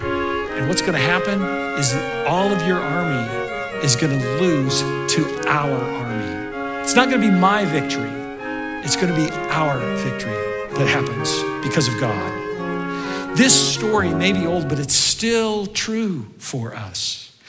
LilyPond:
<<
  \new Staff \with { instrumentName = "trumpet" } { \time 4/4 \tempo 4 = 129 cis''4 dis''2 f''4 | g''4 gis''4 f''4 fis''8 f''8 | dis''2 cis''2 | fis''2 f''2~ |
f''4. fis''8 gis''4 fis''4 | f''4 dis''2 cis''4~ | cis''4 c''2 cis''4 | b'8 ais'8 gis'8 ais'8 fis'2 | }
  \new Staff \with { instrumentName = "violin" } { \time 4/4 gis'4. ais'8 c''4 cis''4~ | cis''4 dis''4 cis''2~ | cis''4 c''4 gis'2 | ais'4 gis'2.~ |
gis'2. ais'8 c''8 | cis''2 c''4 gis'4 | g'4 gis'2.~ | gis'8 fis'4 f'8 cis'2 | }
  \new Staff \with { instrumentName = "clarinet" } { \time 4/4 f'4 dis'4 gis'2 | ais'4 gis'2 fis'8 gis'8 | ais'4 gis'8 fis'8 f'4. dis'8 | cis'4 dis'4 cis'2~ |
cis'2 dis'4 cis'8 dis'8 | f'8 cis'8 ais'4 gis'4 f'4 | dis'2. cis'4~ | cis'2 a2 | }
  \new Staff \with { instrumentName = "double bass" } { \time 4/4 cis'4 c'4 gis4 cis'4 | c'8 ais8 c'4 cis'8 c'8 ais8 gis8 | fis4 gis4 cis4 cis'8 b8 | ais4 c'4 cis'2~ |
cis'2 c'4 ais4 | gis4 g4 gis4 cis4 | dis4 gis4 fis4 f4 | fis4 cis4 fis,2 | }
>>